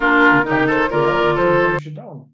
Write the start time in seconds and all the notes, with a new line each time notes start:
0.00 A#3 D4 F4 A#4
0.43 D#3 D#4 G4
0.67 A4 C5
0.89 A#3 F4 A#4 D5
1.34 F3 A4 C5